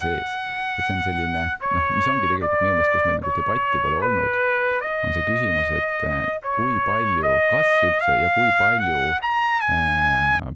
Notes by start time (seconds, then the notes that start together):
0.00 F#5
1.60 C#5
2.41 D5
3.22 C#5
4.01 B4
4.80 D#5
6.43 C#5
7.22 D#5
8.00 F5
8.79 F#5
9.21 A#5
9.60 G#5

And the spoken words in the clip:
sees. et see on selline noh, mis ongi tegelikult minu meelest, kus meil nagu debatti pole olnud, on see küsimus, et eh, kui palju, kas üldse ja kui palju äh,